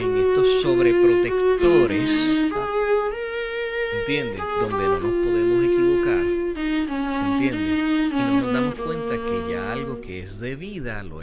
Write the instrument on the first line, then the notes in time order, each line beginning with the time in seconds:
viola
0.00 F#4
0.64 F4
1.28 F#4
1.58 F4
1.88 D#4
2.50 G#4
3.11 A#4
4.38 G#4
4.70 G4
5.00 F4
6.55 D#4
6.87 C#4
7.52 D#4
8.11 C#4
8.42 B3
8.77 A#3